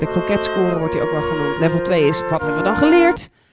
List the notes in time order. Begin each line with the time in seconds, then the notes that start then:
0.00 A3 F#4 C5 D#5
0.76 A#4 C#5
0.83 A#3 F4
1.56 F3 C5
2.00 A4
2.38 A#2 D4 F4 A#4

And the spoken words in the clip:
De kroketscore wordt hier ook wel genoemd. Level 2 is, wat hebben we dan geleerd?